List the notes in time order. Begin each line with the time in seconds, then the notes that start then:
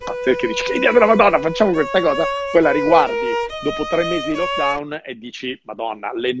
0.00 B4
1.73 C#5
2.62 B4
3.05 A#4
3.49 D#5
4.34 C#5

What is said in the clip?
pazzesca e dici che idea della Madonna, facciamo questa cosa, poi la riguardi dopo tre mesi di lockdown e dici, Madonna,